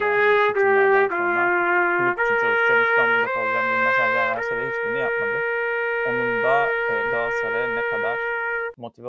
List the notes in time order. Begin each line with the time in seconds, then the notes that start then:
0.00 G#4
0.55 G4
1.10 F4
2.17 A#4
3.26 C5
4.36 A#4